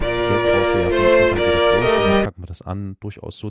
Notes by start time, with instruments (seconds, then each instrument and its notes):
0.00 cello A#2, viola F4, violin A#4 D5
0.49 cello A#3
0.89 cello A3, violin C5
1.34 cello A#3, violin A#4 D5
1.81 cello A3, viola G4, violin D#5
2.02 cello G3